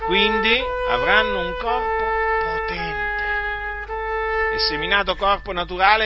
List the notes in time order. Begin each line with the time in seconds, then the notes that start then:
0.00 A4
0.58 B4
1.66 A4
2.76 G#4
3.88 A4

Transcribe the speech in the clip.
quindi avranno un corpo potente. È seminato corpo naturale